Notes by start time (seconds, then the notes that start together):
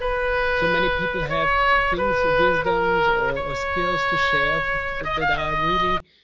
0.00 B4
1.29 C#5
1.97 B4
2.64 A#4
3.35 C#5
5.04 D#5
5.20 F5
5.37 D#5